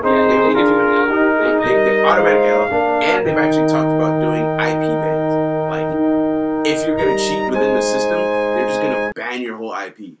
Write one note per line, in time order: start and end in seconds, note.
0.00 0.55 C4
0.00 0.54 D#4
0.00 1.07 G#4
0.00 0.54 C5
0.54 1.09 D4
0.54 1.07 F4
0.54 1.58 A#4
1.07 1.62 D#4
1.07 2.69 D#4
1.07 1.34 G4
1.35 1.62 G#4
1.58 2.15 G3
1.58 2.14 A#4
1.58 2.12 D#5
2.14 2.69 G#3
2.14 2.67 C5
2.14 3.23 F5
2.69 3.24 A#3
2.69 3.23 D4
2.69 7.52 A#4
3.23 5.89 D#3
3.23 9.12 D#4
3.23 6.97 G5
5.89 6.97 D#4
6.97 7.53 G3
6.97 7.50 A#5
7.52 9.12 G#3
7.52 9.12 C5
7.52 9.12 G#5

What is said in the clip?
yeah, they they, will- give you an L. They, they, they automatic L, and they've actually talked about doing IP bans. Like, if you're gonna cheat within the system, they're just gonna ban your whole IP.